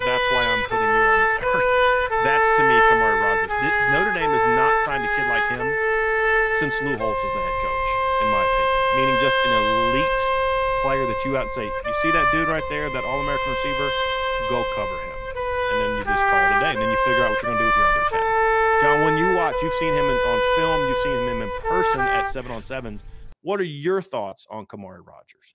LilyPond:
\new Staff \with { instrumentName = "oboe" } { \time 4/4 \tempo 4 = 86 b'4 a'4 b'4 a'4~ | a'4 gis'4 a'4 gis'4 | a'2 c''2~ | c''1~ |
c''4 d''4 c''2~ | c''2 b'4 g'4 | c''4 d''4 a'2 | b'2. a'8 g'8 | }